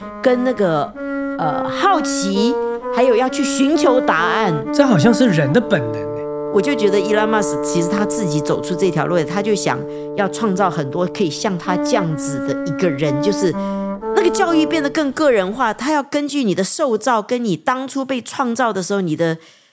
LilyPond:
\new Staff \with { instrumentName = "bassoon" } { \time 4/4 \tempo 4 = 129 gis2 cis'4 c'4 | cis'4 ais4 b4 cis'4 | d'4 a4 d'2 | d1~ |
d1~ | d1~ | d4 d'4 cis'2 | d'4 g4 a4 d4 | }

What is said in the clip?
跟那个呃好奇，还有要去寻求答案。这好像是人的本能呢。我就觉得伊拉马斯其实他自己走出这条路，他就想要创造很多可以像他这样子的一个人，就是那个教育变得更个人化。他要根据你的受造，跟你当初被创造的时候，你的